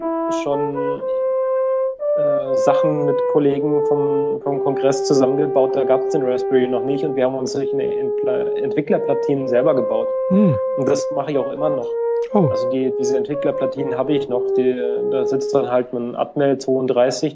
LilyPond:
\new Staff \with { instrumentName = "horn" } { \time 4/4 \tempo 4 = 122 e'4 a'8 b'8 c''2 | d''4 c''4 b'4 a'4~ | a'4 g'2.~ | g'2. gis'4~ |
gis'2 ais'4 c''4~ | c''2. cis''8 c''8 | ais'4 c''4 gis'4 cis''8 c''8 | ais'8 gis'8 g'4 gis'2 | }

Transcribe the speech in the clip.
schon äh, Sachen mit Kollegen vom, vom Kongress zusammengebaut. Da gab es den Raspberry noch nicht und wir haben uns solche Entwicklerplatinen selber gebaut. Mhm. Und das mache ich auch immer noch. Oh, Also die, diese Entwicklerplatinen habe ich noch. Die, da sitzt dann halt ein Atmel 32